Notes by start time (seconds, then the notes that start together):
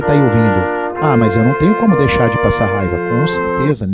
0.00 A#3 D4 F4 A#4
0.95 A3 F4 C5
1.87 A#3 A#4 D5
2.80 F3 A4 C5
3.31 C4